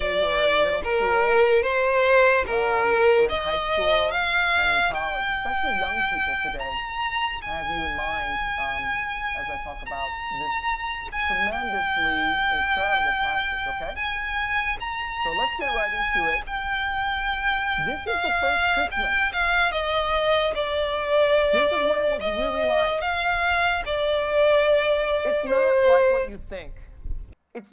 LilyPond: \new Staff \with { instrumentName = "violin" } { \time 4/4 \tempo 4 = 73 d''4 ais'4 c''4 ais'4 | dis''4 f''4 g''2 | ais''4 gis''2. | ais''4. gis''8 g''2~ |
g''4 gis''4 ais''4 gis''4 | g''2 f''4 g''8 f''8 | dis''4 d''2 dis''4 | f''4 d''2 c''4 | }